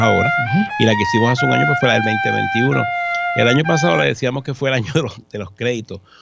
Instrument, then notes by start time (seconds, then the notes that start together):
trumpet
0.00 F5
0.46 G5
0.69 G#5
0.90 A#5
1.37 F5
1.80 G5
2.70 F5
3.63 G5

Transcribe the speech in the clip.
ahora, y la que hicimos hace un año pues fue la del 2021. El año pasado le decíamos que fue el año de los, créditos.